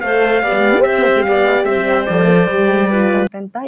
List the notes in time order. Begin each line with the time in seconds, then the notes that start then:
0.00 A3 A4 C5 F5
0.42 B3 G4 D5
0.82 C4 C5 E5
1.21 D5 F5
1.27 B3
1.64 C4 C5 E5
2.05 F3 A4 D5
2.47 G3 G4
2.89 F4 B4